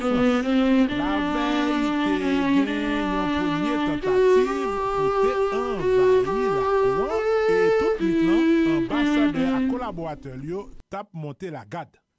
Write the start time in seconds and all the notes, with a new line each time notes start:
0.00 B3
0.43 C4
0.88 D4
2.20 C#4
2.66 D4
4.03 F#4
4.44 G4
5.79 F#4
6.25 G4
7.09 A4
7.99 E4
8.91 D4
9.33 C4